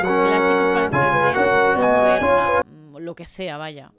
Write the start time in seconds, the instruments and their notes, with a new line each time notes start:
0.00 tuba F#3, horn A#4, trumpet F#5
0.07 trombone C#4
0.91 tuba C#3, trombone F4, horn C#5, trumpet G#5
1.12 horn B4
1.33 tuba C#4, trombone F#4, horn A#4, trumpet F#5
1.75 tuba B3, horn D#5, trumpet G#5
2.20 tuba C#4, trombone F4, horn C#5
2.45 horn B4